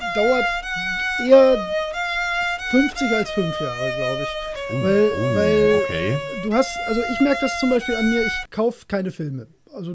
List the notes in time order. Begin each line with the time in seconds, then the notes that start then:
0.00 F5
0.62 F#5
1.31 D#5
1.93 F5
2.58 F#5
2.95 F5
3.24 D#5
4.54 C#5
6.50 F5
7.79 F#5